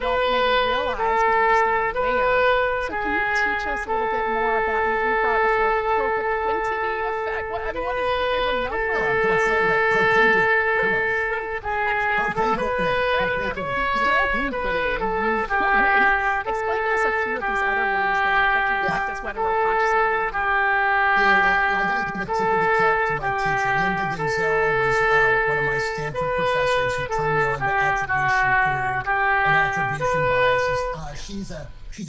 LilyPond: \new Staff \with { instrumentName = "oboe" } { \time 4/4 \tempo 4 = 62 b'4 a'4 b'4 gis'4 | a'1 | b'4 a'2. | gis'8. a'16 b'4 cis''4 b'8 a'8 |
g'4 a'4 g'2 | a'4 g'2 a'4 | g'4 a'2 b'4 | a'8 g'8 fis'4 g'4 b'4 | }